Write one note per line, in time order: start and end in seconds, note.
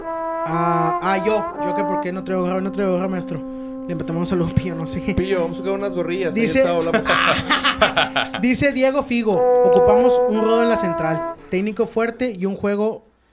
0.00 0.51 E4
0.51 1.02 F4
1.02 1.54 E4
1.55 2.05 D4
2.05 9.29 C4
9.32 10.34 B3
10.34 11.37 E4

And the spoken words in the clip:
Ah, ah, yo, yo que por qué no traigo gorra, no traigo gorra, maestro. Le metemos un saludo a Pillo, no sé qué. Pillo, vamos a sacar unas gorrillas. Dice-. Dice Diego Figo, ocupamos un rodo en la central, técnico fuerte y un juego